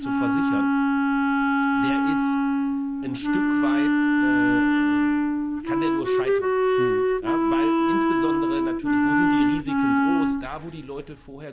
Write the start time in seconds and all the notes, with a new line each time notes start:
0.00 C#4
3.21 D4
5.63 E4
6.02 F#4
6.24 G4
6.40 F#4
7.22 E4
8.81 D4
9.63 C#4